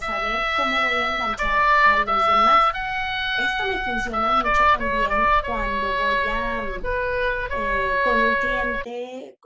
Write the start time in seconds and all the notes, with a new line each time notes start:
0.01 E5
1.38 D5
2.06 E5
2.73 F#5
4.12 E5
4.43 D5
4.79 C#5
5.09 D5
5.42 C#5
6.83 B4
7.49 C#5